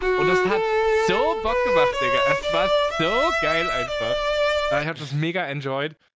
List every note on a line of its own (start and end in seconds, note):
0.01 0.48 F#4
0.48 1.45 A4
1.47 1.92 B4
1.92 2.41 C#5
2.43 2.90 D5
2.90 3.87 E5
3.87 4.84 D5